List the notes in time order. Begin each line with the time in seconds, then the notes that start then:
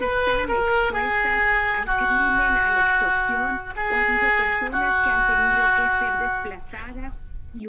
0.00 B4
0.47 A#4
0.92 G#4
1.86 F#4
3.76 G#4
4.72 F#4